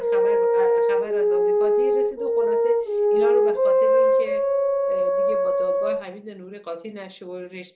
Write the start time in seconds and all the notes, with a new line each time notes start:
0.00 A#4
1.05 G#4
2.17 A#4
2.85 G#4
3.55 C5
4.25 C#5